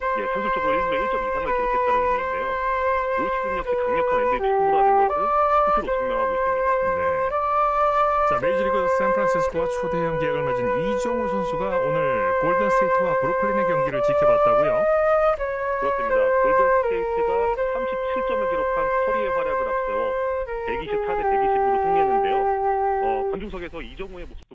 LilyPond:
\new Staff \with { instrumentName = "flute" } { \time 4/4 \tempo 4 = 82 c''2 b'4 c''4~ | c''4 b'4 g'4 d''4 | c''2 d''4. c''8~ | c''4 b'2. |
c''2. d''4 | dis''4 cis''4 c''4 ais'4 | c''1 | ais'8 gis'8 g'2. | }